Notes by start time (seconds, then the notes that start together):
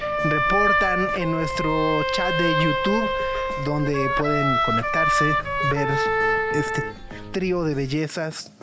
0.00 D5
1.18 C5
3.92 C#5
4.23 E5
4.82 D5
5.44 C#5
5.75 A4